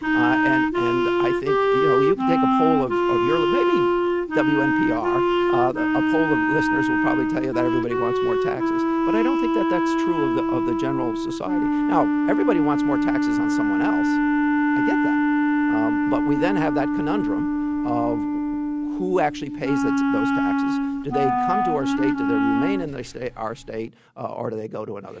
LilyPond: \new Staff \with { instrumentName = "clarinet" } { \time 4/4 \tempo 4 = 84 dis'4 f'4 g'4 c'4 | f'2 dis'4 f'4 | dis'2~ dis'8 e'8 fis'4 | e'1 |
d'1~ | d'1~ | d'2.~ d'8 cis'8~ | cis'4. b4 cis'16 d'16 cis'4 | }